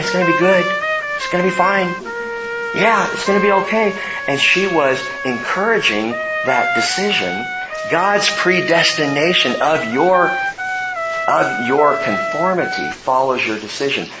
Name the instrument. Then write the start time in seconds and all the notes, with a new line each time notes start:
trumpet
0.02 A#4
0.20 C5
0.41 D5
0.80 D#5
1.01 D5
1.20 C5
2.04 A#4
3.25 C5
3.63 C#5
6.09 D#5
6.47 F5
6.86 F#5
7.69 D#5
9.73 E5
9.91 F#5
10.12 G5
10.57 F#5
10.95 E5
11.36 F#5
11.77 E5
12.56 F#5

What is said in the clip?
It's going to be good. It's going to be fine. Yeah, it's going to be okay. And she was encouraging that decision. God's predestination of your of your conformity follows your decision.